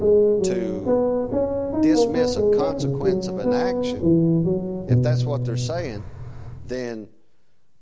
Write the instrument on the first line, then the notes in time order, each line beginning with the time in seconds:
tuba
0.00 G#3
0.39 F#3
0.85 B3
1.31 C#4
1.72 D#4
1.94 A#3
2.14 B3
2.36 G#3
2.57 C#4
2.78 C#3
3.03 F#3
3.43 B3
4.02 E3
4.44 F#3
4.89 B2